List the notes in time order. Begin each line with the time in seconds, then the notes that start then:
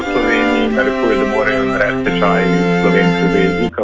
0.00 B3 D4 G4 F5
0.71 C4 E5
1.40 C3
2.03 F3 A4 F5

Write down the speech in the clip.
v Sloveniji, narekuje, da morajo narediti tečaj slovenskega jezika